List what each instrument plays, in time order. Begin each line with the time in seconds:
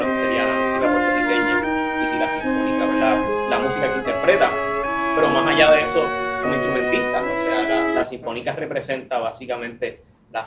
0.00 tuba C4, cello G4, saxophone C5, trumpet D#5
0.81 tuba D4, cello F4, trumpet F5
1.23 saxophone A#4
1.62 tuba D#4, cello D#4, trumpet G5
2.40 tuba C4, saxophone C5, trumpet G#5
3.24 tuba G#3, cello G#4
3.61 trumpet F#5
4.03 tuba C#4, saxophone C#5, trumpet E5
4.83 cello E4, trumpet G#5
5.25 tuba B3
5.63 tuba A#3, cello F#4, trumpet F#5
6.43 tuba B3, trumpet D#5
6.84 saxophone B4
7.21 tuba C#4, cello E4, trumpet E5
7.63 saxophone G#4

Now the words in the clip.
lo que sería la música puertorriqueña y si la sinfónica, ¿verdad? La música que interpreta, pero más allá de eso, como instrumentistas, o sea, la, la sinfónica representa básicamente la